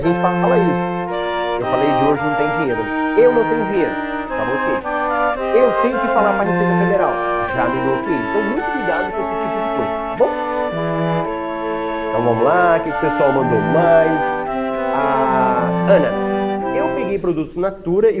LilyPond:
<<
  \new Staff \with { instrumentName = "clarinet" } { \time 4/4 \tempo 4 = 112 c''2 d''4 dis''4 | f''4 g''2. | gis''4 g''8 f''8 dis''4 f''4 | a''4 g''2 a''4 |
fis''4 e''2 d''4~ | d''4 cis''2. | f''4 g''2 e''4~ | e''4 d''2 c''4 | }
  \new Staff \with { instrumentName = "flute" } { \time 4/4 a'2 ais'4 g'4 | ais'1 | c''4 d''4 c''4. ais'8 | c''8 a'8 d''4 c''8 ais'8 a'4~ |
a'1 | gis'4 a'2.~ | a'4 g'2. | a'2 g'2 | }
  \new Staff \with { instrumentName = "saxophone" } { \time 4/4 f'2. dis'4 | d'4 dis'2.~ | dis'4 d'4 g'4 c'4 | f'2 e'2 |
d'4 cis'2 d'4 | e'1 | d'2. c'4~ | c'2 b4 e'4 | }
  \new Staff \with { instrumentName = "cello" } { \time 4/4 f2 ais4 c'4 | ais4 dis'4 dis4 d'4 | c'4 b4 c'8 ais8 a8 g8 | f4 ais4 c'4 cis'4 |
d'4 a2 b4 | e4 a2. | d'4 e4 b4 c'8 b8 | a8 g8 f4 g4 c4 | }
>>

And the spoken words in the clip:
gente fala isso. Eu falei de hoje não tem dinheiro, né? Eu não tenho dinheiro, já bloqueei. Eu tenho que falar para a Receita Federal, já me bloqueei. Então, muito cuidado com esse tipo de coisa, tá bom? Então vamos lá, o que, o pessoal mandou mais? A Ana, eu peguei produtos Natura e